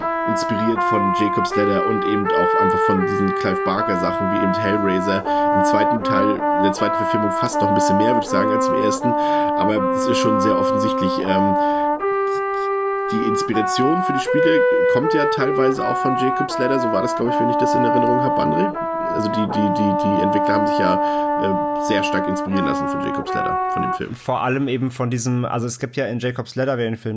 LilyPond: \new Staff \with { instrumentName = "trombone" } { \time 4/4 \tempo 4 = 80 e'4 f'4 g'4 a'4 | g'4 e'2 d'4 | c'8 d'8 e'4 d'4 c'4 | d'4 c'2 d'4 |
g'2 fis'4 b'4 | a'8 g'8 fis'4 e'4 d'4~ | d'4 e'4 d'2~ | d'2 cis'4 fis'4 | }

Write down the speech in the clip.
inspiriert von Jacob's Ladder und eben auch einfach von diesen Clive Barker Sachen wie eben Hellraiser. Im zweiten Teil, der zweiten Verfilmung fast noch ein bisschen mehr, würde ich sagen, als im ersten. Aber es ist schon sehr offensichtlich, ähm, die Inspiration für die Spiele kommt ja teilweise auch von Jacob's Ladder, so war das, glaube ich, wenn ich das in Erinnerung habe, André. Also die, die, die, die Entwickler haben sich ja äh, sehr stark inspirieren lassen von Jacob's Ladder, von dem Film. Vor allem eben von diesem, also es gibt ja in Jacob's Ladder, wer den Film